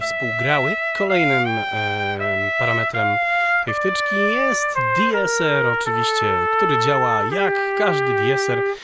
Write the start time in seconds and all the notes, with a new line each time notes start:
0.00 E5
1.09 F5
1.45 G5
2.20 E5
2.93 F5
3.67 D5
4.75 C5
5.13 A#4
5.85 A4
7.30 G4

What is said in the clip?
współgrały. Kolejnym e, parametrem tej wtyczki jest DSR, oczywiście, który działa jak każdy DSR.